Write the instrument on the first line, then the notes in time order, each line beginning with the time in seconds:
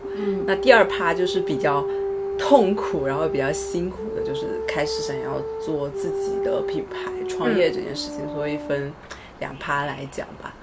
horn
0.00 G4
3.95 A4
5.90 G4
6.87 F#4
7.88 D4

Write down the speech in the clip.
嗯那第二趴就是比较痛苦，然后比较辛苦的，就是开始想要做自己的品牌、创业这件事情，所以分两趴来讲吧。